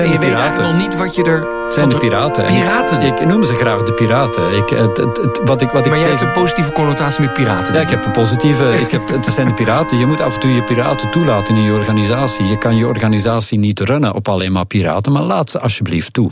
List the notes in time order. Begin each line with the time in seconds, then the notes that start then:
0.00 A#2 D4 F4 A#4
1.12 A#3 F4 A#4 D5
2.23 A3 C5 F5
3.34 A#3 A#4 D5
5.55 A#4 D5 F5
6.69 D#4 D#5 G5
7.24 C#4
7.82 C4 D#4
8.33 A#3 C#5
8.89 G#3 C5 G#5